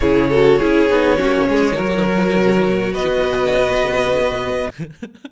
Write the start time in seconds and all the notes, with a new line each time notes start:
0.00 C#3 E4 G#4 C#5
0.29 F#4 A4
0.59 C#4 E4 G#4
0.89 B3 D#4
1.17 A#3 C#4 F#4
1.48 G#3 G#4
1.73 F#3 F#4 A#4
2.92 B3 B4 D#5